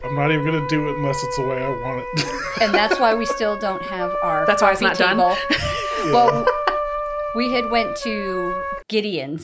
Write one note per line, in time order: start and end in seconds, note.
0.01 2.41 B4
2.41 3.98 C#5
3.98 4.78 D5
4.80 5.60 C#5
5.60 8.00 D5
8.00 8.80 C#5